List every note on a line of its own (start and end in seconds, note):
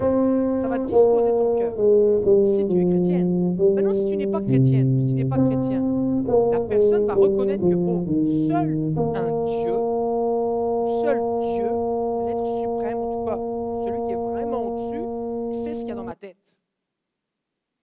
0.00 0.89 C4
0.91 1.76 A#3
1.76 2.21 G#3
2.24 2.68 G3
2.68 3.57 F3
3.57 4.46 G3
4.46 5.34 C3
5.34 6.24 C4
6.27 6.68 A#3
6.68 7.13 G#3
7.14 7.58 G3
7.61 8.06 F3
8.06 8.96 D#3
8.96 16.12 A#3